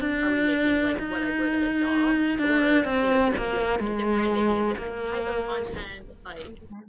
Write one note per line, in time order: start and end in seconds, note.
0.00 0.95 D4
0.98 2.38 D#4
2.38 2.84 D4
2.84 3.32 C4
3.37 3.79 A#3
3.79 4.74 G#3
4.77 5.73 A#3